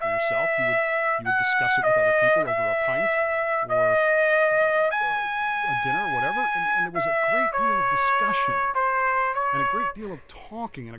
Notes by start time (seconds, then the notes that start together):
0.00 E5
1.24 F#5
1.83 D#5
2.46 E5
3.68 D#5
4.91 G#5
6.94 E5
7.52 C#5
8.74 C5
9.34 C#5